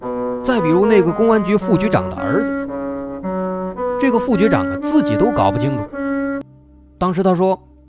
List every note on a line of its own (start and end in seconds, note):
0.01 0.55 B2
0.55 0.81 B3
0.81 1.06 A#3
1.06 1.59 G#3
1.59 2.13 F#3
2.16 2.66 C#4
2.66 3.20 C#3
3.22 3.75 F#3
3.75 4.28 B3
4.29 4.80 C#4
4.80 5.87 D4
5.91 6.41 C#4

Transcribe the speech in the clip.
再比如那个公安局副局长的儿子。这个副局长啊，自己都搞不清楚。当时他说